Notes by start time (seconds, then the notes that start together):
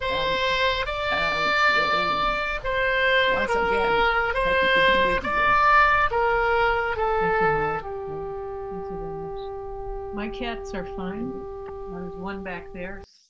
0.00 C5
0.86 D5
2.64 C5
3.48 A#4
4.34 C5
5.23 D5
6.10 A#4
6.96 A4
7.82 G4